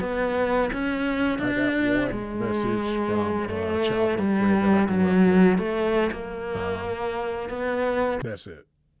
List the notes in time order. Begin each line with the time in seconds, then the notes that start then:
0.00 B3
0.72 C#4
1.38 D4
2.11 G#3
3.49 A3
4.18 G3
4.88 F#3
5.58 A3
6.11 A#3
7.49 B3